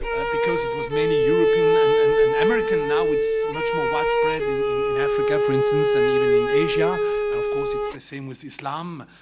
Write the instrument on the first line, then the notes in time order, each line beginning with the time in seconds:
violin
0.02 A#4
0.89 A4
3.53 A#4
4.39 G#4